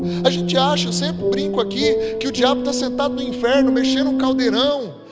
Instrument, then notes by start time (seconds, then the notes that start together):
tuba
0.00 F3
1.20 G3
1.79 A3
2.36 B3
3.53 C4